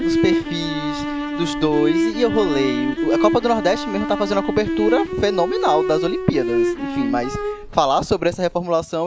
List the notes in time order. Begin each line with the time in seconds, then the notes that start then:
0.00 E4
0.44 D4
1.71 E4
2.13 D4
2.96 E4
3.41 D4
4.65 E4
5.06 F#4
6.33 F4
6.77 C#4
7.21 G#4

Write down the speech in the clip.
nos perfis dos dois e eu rolei. A Copa do Nordeste mesmo tá fazendo uma cobertura fenomenal das Olimpíadas. Enfim, mas falar sobre essa reformulação